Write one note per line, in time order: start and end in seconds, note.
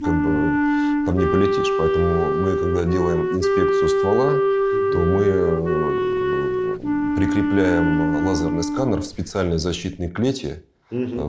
0.00 1.13 D4
1.14 2.83 G4
2.83 3.39 F#4
3.39 5.62 G4
5.62 6.76 F#4
6.82 9.09 D4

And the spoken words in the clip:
как бы там не полетишь. Поэтому мы, когда делаем инспекцию ствола, угу. то мы прикрепляем лазерный сканер в специальной защитной клете, угу.